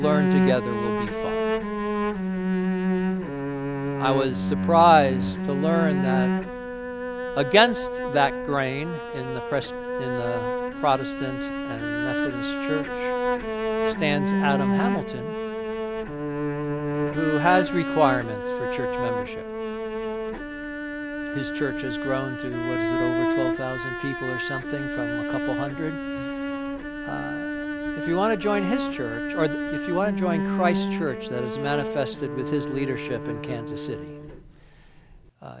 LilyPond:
\new Staff \with { instrumentName = "cello" } { \time 4/4 \tempo 4 = 56 fis8 gis8 a8 gis8 fis4 cis4 | fis,4 fis4 b2 | ais4 b4 cis'4 d'8 cis'8 | b8 a8 g4 a4 d4 |
d'8 cis'8 b4 a4 d'4~ | d'4 e'4 f'4 d'4 | cis'4 d'4. cis'8 d'4 | g4 a4 d2 | }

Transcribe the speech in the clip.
learn together will be fun. I was surprised to learn that against that grain in the, pres- in the Protestant and Methodist church stands Adam Hamilton who has requirements for church membership. His church has grown to, what is it, over 12,000 people or something from a couple hundred. Uh, if you want to join his church, or if you want to join Christ's church that is manifested with his leadership in Kansas City, uh,